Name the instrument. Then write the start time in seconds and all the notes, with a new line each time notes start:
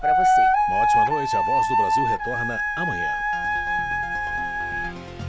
flute
0.00 F#5
0.54 G#5
1.09 A5
2.18 G#5